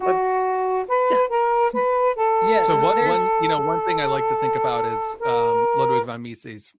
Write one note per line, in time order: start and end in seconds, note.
0.00 0.86 F#4
0.88 1.29 B4
1.29 1.72 A#4
1.72 2.15 B4
2.15 5.17 A4
5.19 6.05 A#4